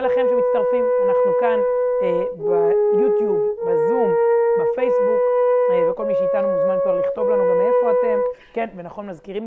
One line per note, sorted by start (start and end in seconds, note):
0.00 2.39 B4
2.39 3.57 G#4
3.57 4.76 A#4
4.76 5.96 B4
5.98 7.16 C#5
7.16 8.36 B4